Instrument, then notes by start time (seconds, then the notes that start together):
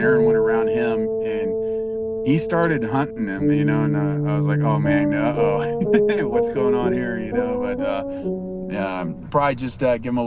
tuba
0.00 A3
3.38 D3
4.84 D4
5.36 A#3
5.84 G#3
6.31 A#3
6.55 G#3
6.82 F#3
7.32 B3
7.77 C#4
8.22 F#3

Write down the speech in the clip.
Aaron went around him, and he started hunting him, you know, and uh, I was like, oh man, uh oh, what's going on here, you know? But uh, um, probably just uh, give him a